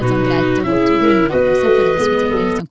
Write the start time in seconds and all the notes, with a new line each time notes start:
0.00 B2 D#4 F#4 B4
0.63 C#4 E4 G#4 E5
0.99 A#4
1.30 B3 F#4 B4 D#5
1.63 A3
1.96 G#3 B3
2.28 F#3 A4